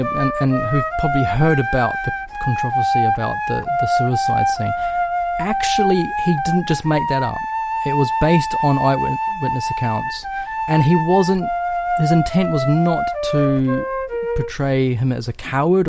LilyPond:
\new Staff \with { instrumentName = "flute" } { \time 4/4 \tempo 4 = 132 d''4 dis''4 f''4 g''4~ | g''4 gis''4 g''4 gis''4 | f''4 g''4 f''2 | g''4 gis''4 g''8 gis''8 ais''4 |
a''1~ | a''2~ a''8 g''8 a''4~ | a''4 f''2 e''4 | f''4 d''4 c''4 ais'4 | }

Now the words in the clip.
and and who've probably heard about the controversy about the the suicide scene, actually he didn't just make that up. It was based on eyewitness accounts, and he wasn't. His intent was not to portray him as a coward